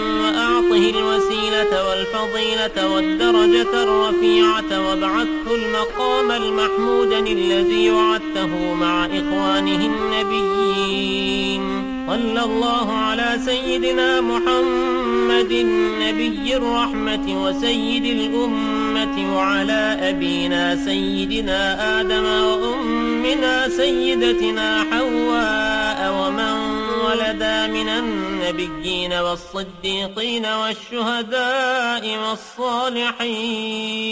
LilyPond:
\new Staff \with { instrumentName = "viola" } { \time 4/4 \tempo 4 = 66 dis'8 f'8 g'8 gis'8 ais'4 dis'8 f'8 | g'8 f'8 dis'4 ais'8 gis'8 g'4 | f'4 dis'4 d'4 g'4 | c'2. f'4~ |
f'8 fis'8 f'8 dis'8 cis'2~ | cis'1 | fis'4 dis'4 f'4 dis'4 | cis'4. ais8 dis'2 | }